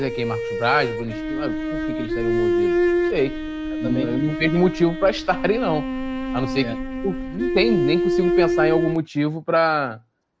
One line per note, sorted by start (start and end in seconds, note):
0.00 1.05 A#4
1.09 2.08 D#4
2.08 3.13 F4
3.15 5.25 D#4
5.29 7.39 C4
7.39 8.96 F4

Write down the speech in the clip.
é quem? Marcos Braz, Bruno Espinho. Por que, que eles estariam mordidos? Não sei. Eu também não, não vejo motivo para estarem, não. A não ser é. que. Não tem, nem consigo pensar em algum motivo para